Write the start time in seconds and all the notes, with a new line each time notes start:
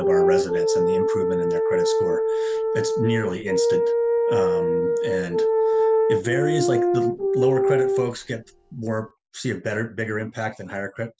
0.00 G4
0.47 A4
3.46 A#4
5.30 A4
6.24 F4
7.18 G4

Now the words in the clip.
of our residents and the improvement in their credit score. It's nearly instant, um, and it varies. Like the lower credit folks get more see a better bigger impact than higher credit,